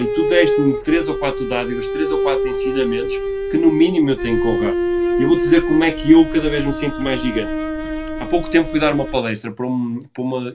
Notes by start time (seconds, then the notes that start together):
0.00 G#4
0.85 G4
4.17 F4
5.82 D#4